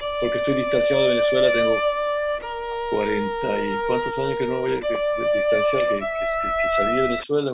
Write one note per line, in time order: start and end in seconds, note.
0.00 2.40 D5
2.41 4.81 A#4
4.82 6.01 D5
6.01 7.21 E5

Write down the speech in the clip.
porque estoy distanciado de Venezuela, tengo 40 y cuántos años que no voy a distanciar, que, que, que salí de Venezuela,